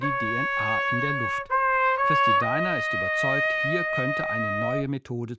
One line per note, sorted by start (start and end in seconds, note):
0.01 1.47 C#5
1.49 1.97 C5
1.97 2.41 C#5
2.41 4.85 D#5